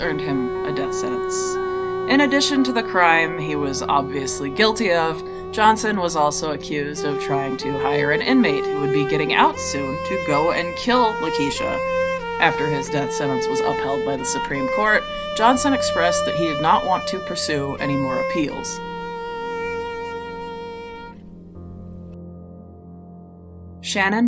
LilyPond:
\new Staff \with { instrumentName = "violin" } { \time 4/4 \tempo 4 = 91 fis'1~ | fis'1~ | fis'2~ fis'8 g'4 a'8~ | a'8 g'2 c''4.~ |
c''8 ais'4 c''4 ais'4 a'8~ | a'4. ais'8 c''8 d''4.~ | d''2. c''4 | ais'1 | }